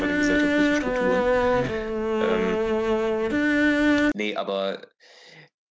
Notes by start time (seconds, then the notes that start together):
0.00 D4
0.81 B3
1.67 A3
3.30 D4